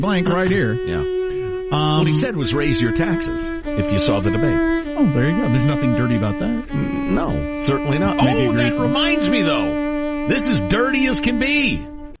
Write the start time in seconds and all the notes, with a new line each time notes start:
0.02 F#4
2.40 E4
3.64 D4
4.23 E4
4.84 D4
6.69 C#4
7.27 D4